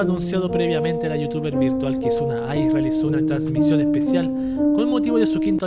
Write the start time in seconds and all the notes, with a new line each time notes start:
0.00 F3
0.48 A#3
1.52 C4
2.02 A#3
2.54 D#4
3.05 D#3
3.55 D4
4.06 C4
4.56 D4
5.07 D#4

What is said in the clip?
anunciado previamente, la youtuber virtual Kizuna Ai realizó una transmisión especial con motivo de su quinto